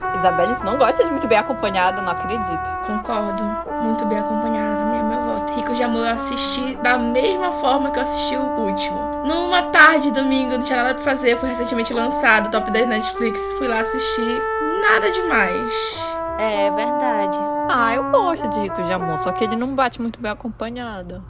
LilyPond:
\new Staff \with { instrumentName = "trombone" } { \time 4/4 \tempo 4 = 98 fis'4 e'2 fis'4~ | fis'4 e'4 d'2~ | d'2 cis'4 d'4~ | d'1~ |
d'2~ d'8 e'4 d'8 | e'8 fis'4 g'4 a'4.~ | a'2 e'4 d'4~ | d'4 cis'4 d'8 e'8 fis'4 | }